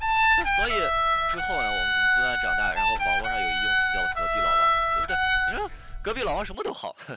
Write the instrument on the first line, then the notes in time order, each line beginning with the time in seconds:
oboe
0.00 A5
0.44 G5
0.69 E5
1.37 F#5
2.75 A5
2.99 G5
3.23 F#5
4.15 E5
5.08 F#5